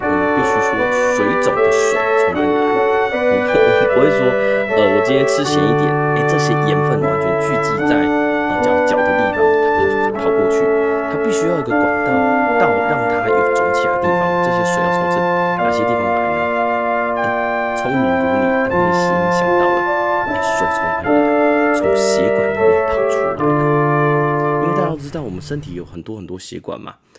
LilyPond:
<<
  \new Staff \with { instrumentName = "trumpet" } { \time 4/4 \tempo 4 = 77 d''2 e''4 fis''4~ | fis''8 g''8 e''2 d''4~ | d''4 e''4 fis''4. g''8 | a''4 e''2 f''4~ |
f''2 a''2 | f''2 g''2 | a''2. f''4 | e''2 d''2 | }
  \new Staff \with { instrumentName = "horn" } { \time 4/4 a'4 b'4 cis''4 a'4 | d''2 cis''4 a'4~ | a'2. b'4 | a'1 |
ais'4 c''2. | d''2. c''4~ | c''4. d''8 e''4 d''4~ | d''4 cis''4 a'2 | }
  \new Staff \with { instrumentName = "trombone" } { \time 4/4 fis'4. g'4 a'8 fis'4 | b'2 a'8 g'8 fis'4~ | fis'4 e'4 d'2~ | d'4 cis'2 d'4~ |
d'4 f'2.~ | f'2. e'4 | f'2 e'4 a'4 | ais'4 a'8 g'8 f'2 | }
  \new Staff \with { instrumentName = "tuba" } { \time 4/4 d'8 cis'8 b4 a4 d'8 cis'8 | b8 a8 g4 a4 d4~ | d4 cis'4 d'4 b4 | a8 g8 a2 d'8 c'8 |
ais4 a4 f2 | ais2. c'4 | f4 f'4 cis'4 d'4 | g4 a4 d2 | }
>>